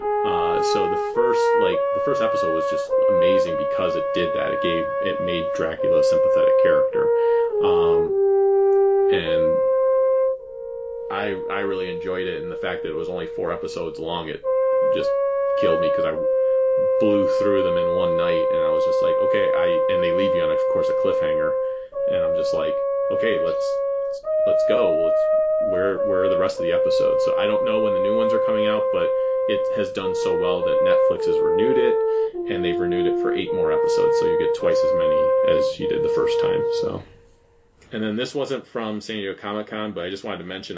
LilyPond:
\new Staff \with { instrumentName = "horn" } { \time 4/4 \tempo 4 = 52 gis'4 ais'8 cis''4 c''8 cis''4~ | cis''4 c''4 ais'8 gis'8 g'4 | c''4 ais'2.~ | ais'8 c''8 cis''4 c''2~ |
c''2. cis''4~ | cis''4 dis''4. cis''8 c''4~ | c''2 ais'8 c''8 a'4 | f'4 ais'4 c''4 ais'4 | }